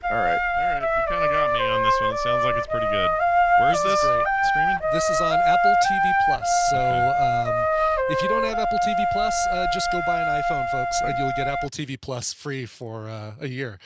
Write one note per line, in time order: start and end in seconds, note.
0.02 0.80 F5
0.80 1.06 E5
1.06 1.58 D5
1.58 2.11 C5
2.11 2.64 D5
2.68 3.19 D#5
3.19 3.72 F5
3.72 4.25 D5
4.25 4.78 G5
4.80 5.30 D#5
5.30 5.83 F5
5.83 6.36 G5
6.40 7.44 F5
7.44 7.96 D#5
7.96 8.50 C5
8.51 11.67 F5